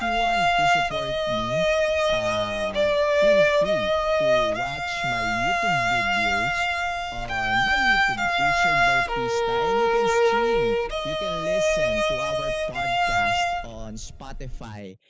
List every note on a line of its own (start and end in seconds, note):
0.00 0.90 F5
0.90 2.72 D#5
2.74 3.64 D5
3.64 4.55 D#5
4.55 7.27 F5
7.28 8.17 G5
8.17 9.07 F5
9.07 10.89 A#4
10.89 12.71 D#5
12.74 13.65 F5